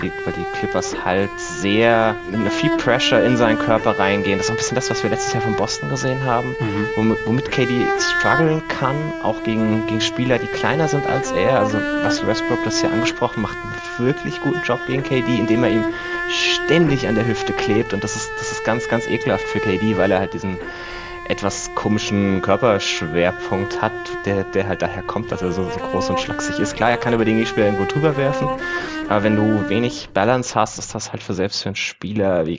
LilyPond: \new Staff \with { instrumentName = "cello" } { \time 4/4 \tempo 4 = 64 g'4 f'4. e'8 d'4 | a'4 g'4 a'2 | g'8 f'8 e'2 g'4 | c'8 d'8 e'4 f'2 |
e'4 f'4 g'4 a'4~ | a'2 f'2~ | f'2. ais8 c'8 | d'8 ais8 g'4 c'8 f'16 dis'16 d'4 | }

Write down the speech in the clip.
die, weil die Clippers halt sehr mit einer viel Pressure in seinen Körper reingehen. Das ist ein bisschen das, was wir letztes Jahr von Boston gesehen haben, mhm. womit, womit KD strugglen kann, auch gegen, gegen Spieler, die kleiner sind als er. Also was Westbrook das hier angesprochen, macht einen wirklich guten Job gegen KD, indem er ihm ständig an der Hüfte klebt und das ist, das ist ganz, ganz ekelhaft für KD, weil er halt diesen etwas komischen Körperschwerpunkt hat, der, der halt daher kommt, dass er so, so groß und schlaksig ist. Klar, er kann über den Gegenspieler irgendwo drüber werfen, aber wenn du wenig Balance hast, ist das halt für selbst für einen Spieler wie